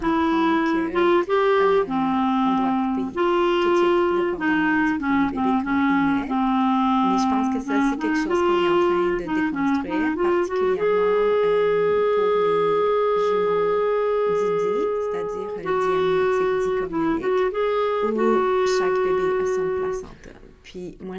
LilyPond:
\new Staff \with { instrumentName = "clarinet" } { \time 4/4 \tempo 4 = 96 e'4. f'8 g'4 c'4~ | c'4 f'2 dis'4 | cis'8 c'8 cis'4 c'2~ | c'16 cis'8 dis'8 f'4. dis'8 cis'8 dis'16~ |
dis'16 f'8 fis'8 gis'2~ gis'8.~ | gis'1~ | gis'4 fis'2 e'8 fis'8 | gis'4 fis'2. | }